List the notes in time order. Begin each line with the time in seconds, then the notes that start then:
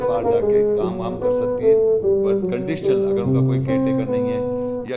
0.00 B3
0.24 A#3
0.41 G#3
0.80 F#3
1.21 B3
1.61 A3
2.02 G3
2.41 F#3
2.83 G3
3.24 C3
3.67 C4
4.06 B3